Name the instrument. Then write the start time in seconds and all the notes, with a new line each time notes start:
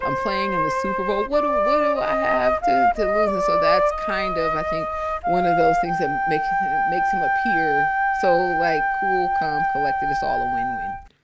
flute
0.00 C5
1.31 D5
1.94 D#5
2.61 F5
2.95 D#5
3.26 D5
3.90 D#5
5.22 F5
5.84 G5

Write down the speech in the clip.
I'm playing in the Super Bowl. What do what do I have to to lose? And so that's kind of I think one of those things that make makes him appear so like cool, calm, collected. It's all a win-win.